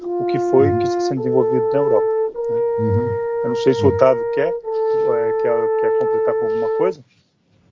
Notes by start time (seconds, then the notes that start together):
0.00 F4
1.16 A4
2.34 A#4
4.63 A4